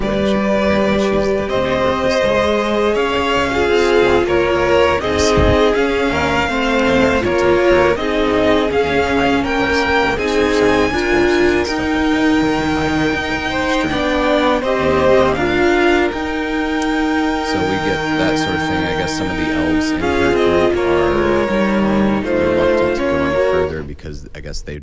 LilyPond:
<<
  \new Staff \with { instrumentName = "violin" } { \time 4/4 \tempo 4 = 81 d''2 dis''2 | f''4.~ f''16 cis''4 dis''4 f''16~ | f''4.~ f''16 cis''4 dis''4 f''16~ | f''8. g''4 gis''2 g''16~ |
g''2.~ g''8. dis''16~ | dis''8. f''4 g''2~ g''16~ | g''2. f''8 dis''8 | cis''2 c''4 cis''4 | }
  \new Staff \with { instrumentName = "violin" } { \time 4/4 b'2 c''2 | cis''8. gis'4 ais'4 gis'4~ gis'16~ | gis'16 ais'8 c''4 ais'4 gis'4~ gis'16~ | gis'8. ais'4 gis'4 ais'4~ ais'16~ |
ais'2~ ais'16 c''8 d''4 c''16~ | c''8. ais'2.~ ais'16~ | ais'2. gis'4 | ais'2 f'4. ais'8 | }
  \new Staff \with { instrumentName = "viola" } { \time 4/4 g'2. gis'4~ | gis'8. f'2 dis'4 cis'16~ | cis'8. c'4 f'4 dis'4 cis'16~ | cis'4.~ cis'16 dis'4 f'4 dis'16~ |
dis'2~ dis'8. d'4 g'16~ | g'8. f'4 dis'2~ dis'16~ | dis'2. f'4~ | f'4 dis'2 cis'8 fis'8 | }
  \new Staff \with { instrumentName = "cello" } { \time 4/4 g2 c'4 gis4 | cis'4 c'8. ais4 c'4 cis'16~ | cis'8. a4 ais4 c'4 cis'16~ | cis'8. ais4 c'4 d'4 dis'16~ |
dis'8. dis4 dis'4 b4 c'16~ | c'8. d'4 dis'2 dis16~ | dis2 dis'4 cis'8 c'8 | ais8 gis8 g4 a4 ais4 | }
>>